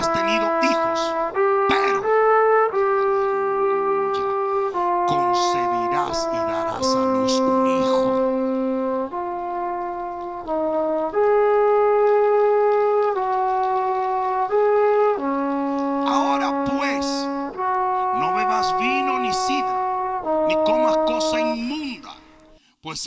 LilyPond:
\new Staff \with { instrumentName = "trombone" } { \time 4/4 \tempo 4 = 89 e'2 g'4 a'4 | g'2. f'4~ | f'4 e'4 c'2~ | c'4. f'2 dis'8~ |
dis'8 gis'2. fis'8~ | fis'4. gis'4 cis'4.~ | cis'2 fis'2~ | fis'2 dis'2 | }